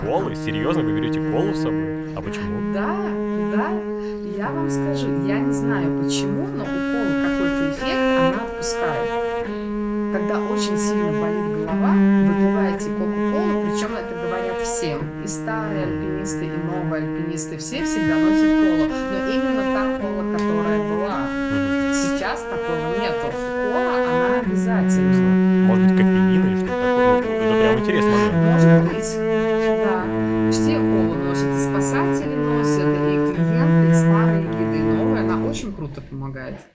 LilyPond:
\new Staff \with { instrumentName = "cello" } { \time 4/4 \tempo 4 = 54 dis2 gis2 | cis2 cis'4 c'8 ais8~ | ais8 gis2 g4 gis8~ | gis8 ais4 dis2~ dis8 |
dis'4 c'4 gis4 cis'4 | ais4 b4 fis2 | b8 a8 gis8 e8 a4 a,4 | cis4 d4 e4 a,4 | }